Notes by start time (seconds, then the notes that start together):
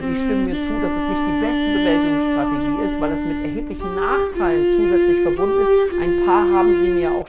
0.00 C4
0.51 D4
3.80 G4
4.34 F4
5.37 G4
5.90 F4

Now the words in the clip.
Sie stimmen mir zu, dass es nicht die beste Bewältigungsstrategie ist, weil es mit erheblichen Nachteilen zusätzlich verbunden ist. Ein paar haben Sie mir auch